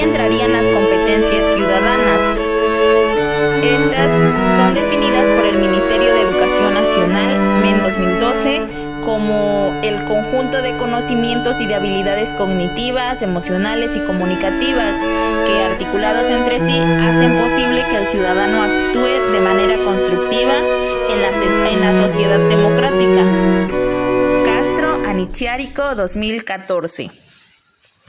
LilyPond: <<
  \new Staff \with { instrumentName = "violin" } { \time 4/4 \tempo 4 = 76 cis''4. d''8 e''4 cis''4 | fis''4 e''4 d''4 cis''4 | d''4 e''2 fis''4~ | fis''1~ |
fis''2 a''2 | fis''4 gis''2 fis''4 | e''4 dis''2 e''8 dis''8 | cis''2 b'2 | }
  \new Staff \with { instrumentName = "violin" } { \time 4/4 a'2 b'4 a'4~ | a'4 gis'8 ais'8 b'4 fis'4~ | fis'4 b'4 a'2~ | a'1~ |
a'2. cis''4 | b'1 | cis''4 b'2.~ | b'4 ais'4 fis'2 | }
  \new Staff \with { instrumentName = "viola" } { \time 4/4 e'1 | d'8 cis'8 b4 e'2 | d'2 cis'4 d'4~ | d'1~ |
d'2 e'2 | dis'4 e'2 fis'4~ | fis'2. e'8 fis'8 | gis'4 fis'8 e'8 d'2 | }
  \new Staff \with { instrumentName = "cello" } { \time 4/4 a,4 a4 gis4 a4 | d4 e8 fis8 gis4 ais4 | b8 a8 g4 a4 d4~ | d1~ |
d4 d'4 cis'4 a4 | b4 e4 e'4 dis'4 | ais4 b4. ais8 gis8 fis8 | e4 fis4 b,2 | }
>>